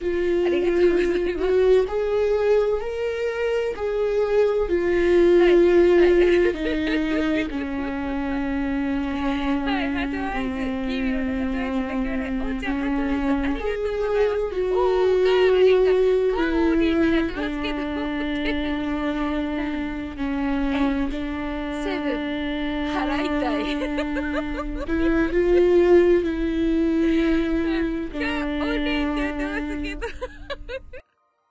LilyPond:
\new Staff \with { instrumentName = "viola" } { \time 4/4 \tempo 4 = 64 f'4. fis'8 gis'4 ais'4 | gis'4 f'2 dis'4 | cis'2. c'4~ | c'4. cis'4 gis'4 fis'8~ |
fis'4. e'4 d'4.~ | d'4. cis'4 d'4.~ | d'2~ d'8 e'8 f'4 | e'2 d'2 | }